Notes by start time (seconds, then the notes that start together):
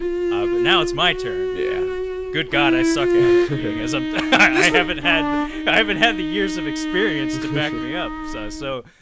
0.00 F4
0.99 F#4
2.51 E4
2.98 F4
3.48 D#4
5.02 D4
5.48 D#4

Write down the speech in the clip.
Uh, but now it's my turn. Yeah. and good God, I suck at it. Being as I'm, I haven't had, I haven't had the years of experience to back me up. So, so